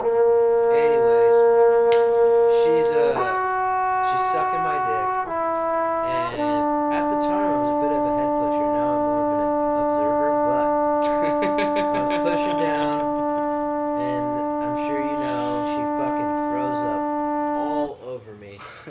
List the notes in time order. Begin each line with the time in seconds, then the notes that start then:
0.00 A#3
3.18 F#4
5.26 E4
6.33 D4